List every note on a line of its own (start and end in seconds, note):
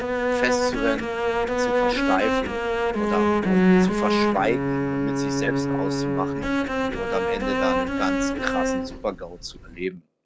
0.00 0.73 B3
0.74 0.98 C#4
0.99 1.48 A#3
1.48 1.96 B3
1.96 2.20 C#4
2.20 2.44 C4
2.46 2.94 A#3
2.94 3.42 G#3
3.45 3.88 F#3
3.88 4.36 G#3
4.37 6.42 C#3
6.42 6.66 C#4
6.67 6.91 C4
6.93 7.40 A#3
7.40 7.87 C4
7.87 8.36 C#4
8.38 8.86 C4